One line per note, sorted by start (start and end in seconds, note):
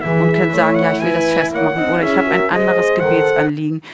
0.00 0.53 E3
0.00 1.77 E4
0.00 0.50 G#4
0.00 0.74 E5
0.50 1.03 A3
0.50 1.00 C#5
0.74 0.99 F#5
0.99 1.51 E4
0.99 1.50 B4
0.99 1.49 G#5
1.51 1.75 A#3
1.51 1.75 C#5
1.51 2.01 F#5
1.75 2.00 C4
1.75 1.99 D#4
1.75 2.00 D#5
1.99 2.50 C#4
1.99 2.24 E4
1.99 2.25 G#4
1.99 2.51 E5
2.25 2.49 F#4
2.25 2.51 A#4
2.50 3.00 G#3
2.50 3.01 G#4
2.50 3.50 C5
2.50 2.99 D#5
2.99 3.50 D#3
2.99 3.50 A4
2.99 3.48 F#5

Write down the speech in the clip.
und könnt sagen, ja, ich will das festmachen oder ich habe ein anderes Gebetsanliegen.